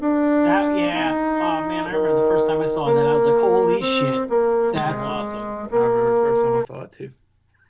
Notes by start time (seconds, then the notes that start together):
0.00 D4
0.93 D#4
1.90 D#3
2.84 A#3
3.79 C4
4.29 A#3
4.73 G#3
5.71 A#3